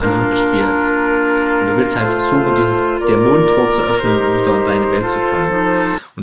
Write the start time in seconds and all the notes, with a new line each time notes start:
0.00 A#3 D4 F4 A#4
1.99 A3 F4 C5
3.00 A#3 A#4 D5
3.99 D#4 G4 C5
5.00 F4 A4
5.48 F3 D#4